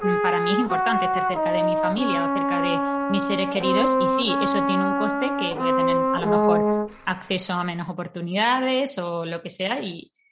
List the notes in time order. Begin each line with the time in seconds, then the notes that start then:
0.00 G#4
0.68 F#4
1.34 D#4
1.96 C#4
3.60 C4
4.25 C#4
5.56 C4
6.23 G#3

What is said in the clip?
para mí es importante estar cerca de mi familia o cerca de mis seres queridos y sí, eso tiene un coste que voy a tener a lo mejor acceso a menos oportunidades o lo que sea y